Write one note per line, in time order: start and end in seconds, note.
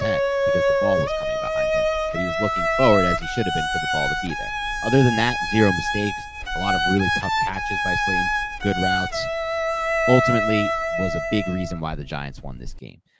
0.00 1.07 C#5
1.07 2.13 D#5
2.13 3.20 E5
3.21 4.28 F#5
4.29 6.43 G#5
6.46 6.99 F#5
6.99 7.22 G#5
7.22 7.49 A5
7.53 8.60 G#5
8.60 9.11 F#5
9.11 11.79 E5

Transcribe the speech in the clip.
head because the ball was coming behind him. But he was looking forward as he should have been for the ball to be there. Other than that, zero mistakes, a lot of really tough catches by Slayton, good routes. Ultimately, was a big reason why the Giants won this game.